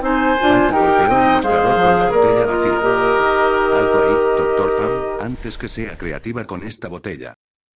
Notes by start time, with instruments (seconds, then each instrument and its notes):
0.00 bassoon C4, clarinet D#4, oboe C5, flute G#5
0.39 bassoon D4, clarinet F4
0.71 bassoon D#4, clarinet G4, oboe A#4, flute G5
1.08 bassoon C4, clarinet D#4, oboe D#5
1.42 bassoon G#3, clarinet G#4, oboe C5, flute F5
1.75 bassoon F3
2.10 bassoon A#3, oboe A#4, flute D5
2.45 clarinet F4, flute D#5
2.81 bassoon A#2, clarinet G4
3.17 bassoon D#3